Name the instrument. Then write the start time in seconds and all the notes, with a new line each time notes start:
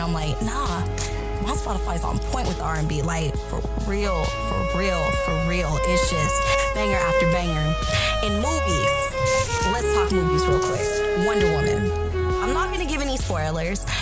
violin
0.00 G#4
4.03 C#5
5.73 C5
6.07 C#5
6.74 C5
7.44 D#5
8.43 C#5
9.12 C5
9.46 A#4
9.80 G#4
10.11 F#4
10.77 G#4
12.12 F#4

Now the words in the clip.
I'm like, nah, my Spotify's on point with R&B. Like for real, for real, for real. It's just banger after banger. In movies, let's talk movies real quick. Wonder Woman. I'm not gonna give any spoilers,